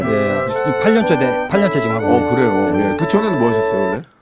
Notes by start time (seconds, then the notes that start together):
0.00 C4 G4 C5 E5
0.26 B3
0.48 A3 A4 F#5
0.99 B3 D4 B4 G5
1.50 C#4 E4 A4 E5
1.98 D4 F#5
2.73 G5
2.97 C#4 E4 A5
3.23 C#5
3.32 A4
3.46 A3 C#5